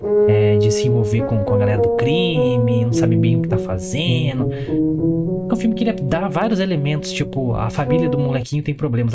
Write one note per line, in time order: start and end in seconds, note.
0.02 1.18 G#3
1.18 1.46 C#4
1.46 1.76 B3
1.76 2.34 A#3
2.34 2.91 B3
2.91 3.48 E3
3.48 4.06 F#3
4.06 4.35 B2
4.38 4.67 C#3
4.68 4.97 D#3
4.99 5.25 E3
5.25 7.86 F#3
7.86 8.43 B3